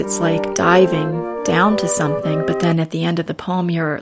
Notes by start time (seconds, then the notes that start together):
0.00 G3 D4 G4 A#4
0.55 A3 C4 C5
0.82 F4
1.11 A#3 D5
1.36 D4 A#4
1.63 B3 G4 D5
1.93 G#4
2.20 C4 G4 D#5
2.48 C5